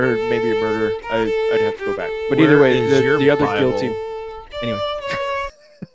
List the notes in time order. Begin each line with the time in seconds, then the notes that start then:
0.00 A4
1.02 A#4
1.25 A4
1.79 G4
1.99 A4
4.51 D5
5.01 C#5